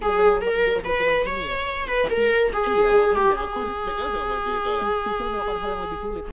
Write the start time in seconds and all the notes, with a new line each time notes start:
0.01 G#4
0.41 A#4
0.84 B4
1.26 C#5
1.87 B4
2.10 A#4
2.52 G#4
3.15 G4
3.35 G#4